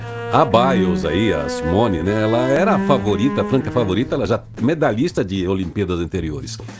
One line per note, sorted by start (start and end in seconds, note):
0.00 0.51 A#3
0.53 1.04 F#3
1.05 2.05 B3
2.05 2.56 E4
2.56 3.06 G3
3.09 3.59 G#3
3.59 4.10 D#3